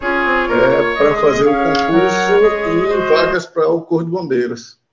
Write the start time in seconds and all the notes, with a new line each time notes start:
0.00 C#4 F4 G#4 C#5
0.25 C4
0.48 A#3 A#4
0.69 C#5
0.93 G#3 G#4 D#5
1.21 D#5
1.44 C#4 C#5 F5
1.90 F#3 A#4 F#5
2.40 G#3 G#4 D#5
2.88 F#4 C5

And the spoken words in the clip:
é, para fazer o concurso e vagas para o Corpo de Bombeiros.